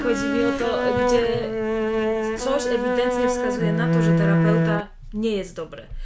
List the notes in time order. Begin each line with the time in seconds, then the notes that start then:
0.00 C#4
0.62 B3
1.22 A3
2.38 B3
3.58 E3